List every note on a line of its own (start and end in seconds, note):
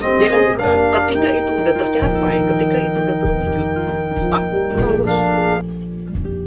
0.00 0.29 C4
0.00 0.60 C4
0.00 0.29 G4
0.00 0.56 D#5
0.29 0.57 G#4
0.29 0.54 C5
0.54 1.13 A#3
0.54 1.13 D4
0.54 5.31 A#4
0.54 1.14 F5
1.13 5.04 D#4
1.13 2.25 D#4
1.13 5.06 G5
2.25 4.20 D#3
4.20 4.48 F3
4.51 4.79 G3
4.79 5.07 G#3
5.04 5.61 A#3
5.04 5.60 D4
5.04 5.61 F5
5.33 5.61 G#4